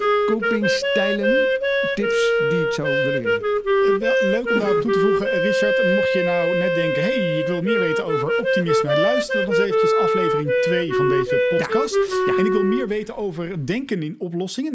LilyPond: \new Staff \with { instrumentName = "clarinet" } { \time 4/4 \tempo 4 = 149 gis'4 ais'8 c''8 cis''4 c''4 | cis''4 ais'2 c''4 | ais'8 gis'8 g'4 c''4 ais'8 gis'8 | g'4 c''2.~ |
c''2. ais'4 | a'8 ais'8 c''8 a'8 d''4 c''8 ais'8 | a'2 b'4 fis'4 | b'4 a'8 g'8 fis'2 | }